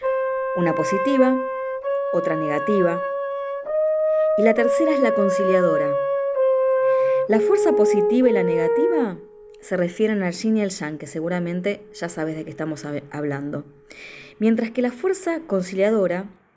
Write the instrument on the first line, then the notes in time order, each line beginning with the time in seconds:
horn
0.01 C5
1.82 C#5
3.66 D#5
4.57 C#5
6.35 C5
7.28 G#4
8.21 A#4
9.08 G#4